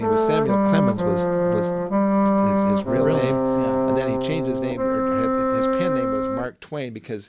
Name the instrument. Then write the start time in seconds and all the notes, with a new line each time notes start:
bassoon
0.00 A3
0.46 G3
0.97 F3
1.89 G3
2.84 C3
4.76 C4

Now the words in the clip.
He was Samuel Clemens was was his his real, Real name. name, yeah. And then he changed his name or had, his pen name was Mark Twain because